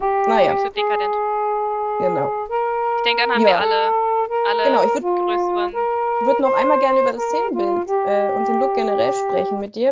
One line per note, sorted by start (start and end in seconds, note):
0.00 0.70 G4
0.74 2.48 G#4
2.48 3.56 A#4
3.58 4.28 A4
4.28 4.99 A#4
4.99 5.70 F4
5.72 6.42 A#4
6.42 7.13 C5
7.15 7.50 A#4
7.50 7.84 F4
7.84 9.63 G4